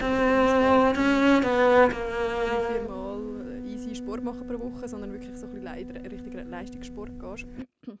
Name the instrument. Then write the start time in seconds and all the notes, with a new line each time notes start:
cello
0.00 C4
0.95 C#4
1.42 B3
1.91 A#3
2.86 B3